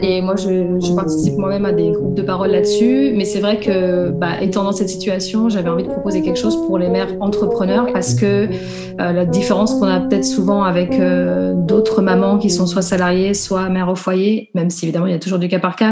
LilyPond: \new Staff \with { instrumentName = "tuba" } { \time 4/4 \tempo 4 = 149 fis2 f8 dis8 cis4 | gis4 cis4 gis2~ | gis4 cis'4 cis4 fis4~ | fis2 b8 cis'8 dis'8 b8 |
e'4 ais8 fis8 gis8 ais8 b4 | b,4 fis2 b4 | c'2 cis'4 c'4 | cis'4 a4 ais4 f4 | }